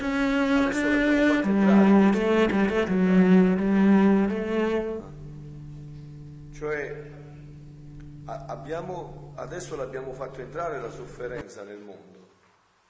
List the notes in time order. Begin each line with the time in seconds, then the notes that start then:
0.00 C#4
0.72 D4
1.43 G3
2.13 A3
2.51 G3
2.69 A3
2.88 F#3
3.57 G3
4.28 A3
4.98 D3